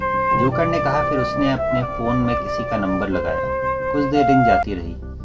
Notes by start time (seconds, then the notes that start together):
0.00 C5
0.50 D5
1.56 E5
1.81 D5
3.12 C5
4.13 F5